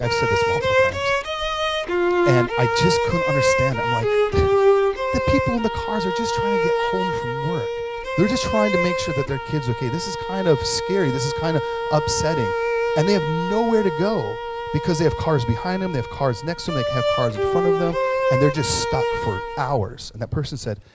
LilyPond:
\new Staff \with { instrumentName = "violin" } { \time 4/4 \tempo 4 = 97 ais'4 c''8 cis''8 dis''4 f'4 | ais'4 c''4 ais'8 gis'8 g'4 | c''4 ais'2.~ | ais'4 c''2 ais'4~ |
ais'1~ | ais'1~ | ais'2. d''4 | g'4 c''4 ais'2 | }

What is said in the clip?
I've said this multiple times. And I just couldn't understand it. I'm like, the people in the cars are just trying to get home from work. They're just trying to make sure that their kids okay. This is kind of scary. This is kind of upsetting. And they have nowhere to go because they have cars behind them, they have cars next to them, they have cars in front of them, and they're just stuck for hours. And that person said,